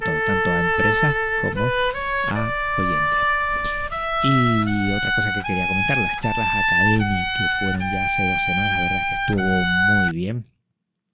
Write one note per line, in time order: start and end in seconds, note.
0.00 1.55 A4
1.55 1.93 B4
1.93 2.32 C#5
2.34 3.90 D5
3.90 4.65 E5
4.65 5.43 F#5
5.43 6.21 G#5
6.22 6.99 A5
6.99 7.77 F#5
7.80 9.35 G5
9.37 10.11 F#5